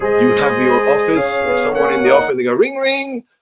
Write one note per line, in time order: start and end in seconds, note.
0.00 1.14 G#3
0.00 1.72 G#4
0.00 1.15 C5
0.00 1.15 D#5
1.14 1.43 C#4
1.14 2.30 C#5
1.14 1.73 F5
1.45 1.73 B3
1.73 2.30 A#3
1.73 2.03 C#4
1.73 2.30 F#5
2.03 2.30 D#4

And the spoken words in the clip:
You have your office, someone in the office, they go ring, ring.